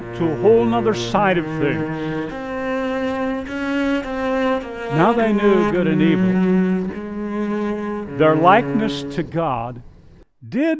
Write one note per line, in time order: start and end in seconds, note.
0.00 1.14 A#2
1.14 2.29 D#3
2.30 3.45 C4
3.47 4.04 C#4
4.04 4.61 C4
4.61 5.19 A#3
5.20 5.73 G#3
5.73 6.89 F#3
6.94 8.07 G#3
8.07 9.22 C#3